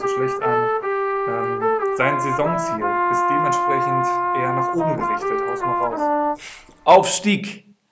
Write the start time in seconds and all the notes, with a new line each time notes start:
0.00 G4
0.41 A4
0.82 G4
1.60 A4
1.79 G4
2.00 F4
2.44 E4
2.81 F4
4.78 D#4
5.00 F4
5.21 G4
5.60 F4
5.91 D#4
5.97 D4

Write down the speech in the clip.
so schlecht an. Ähm, sein Saisonziel ist dementsprechend eher nach oben gerichtet. Haus mal raus. Aufstieg!